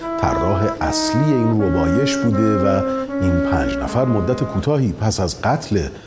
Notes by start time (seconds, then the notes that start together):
0.00 E4
0.78 D#4
1.57 C#4
2.31 C4
3.07 C#4
3.86 G#3